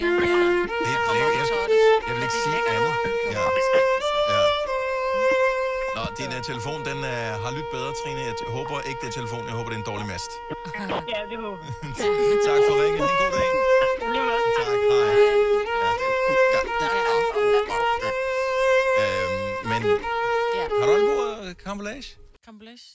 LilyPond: \new Staff \with { instrumentName = "violin" } { \time 4/4 \tempo 4 = 90 f'4 ais'4. a'8 ais'4~ | ais'4 c''4 d''4 c''4~ | c''4 ais'2.~ | ais'1~ |
ais'2 gis'4. cis''8 | c''4 ais'4 gis'4. ais'8 | c''4 ais'4 gis'8 ais'8 c''4~ | c''4. ais'16 gis'16 ais'4 gis'4 | }